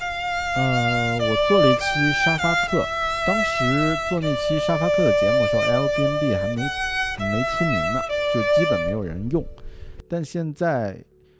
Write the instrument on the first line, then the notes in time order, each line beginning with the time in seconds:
violin
0.00 F5
1.19 D5
1.80 G5
2.38 F5
2.68 E5
4.22 D5
6.56 F#5
7.19 E5
8.09 D5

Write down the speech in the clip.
呃，我做了一期沙发客，当时做那期沙发客的节目的时候，L B N B 还没 没出名呢，就是基本没有人用。但现在